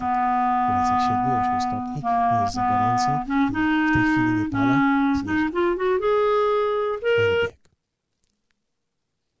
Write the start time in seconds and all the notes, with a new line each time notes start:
0.00 B3
2.01 A#3
2.53 B3
3.25 C#4
3.51 D#4
4.50 C#4
5.24 D#4
5.52 F4
5.76 F#4
5.99 G#4
7.01 A#4